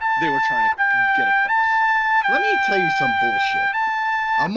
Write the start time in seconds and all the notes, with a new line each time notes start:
0.00 A5
0.77 G5
1.48 A5
2.23 G5
3.73 A5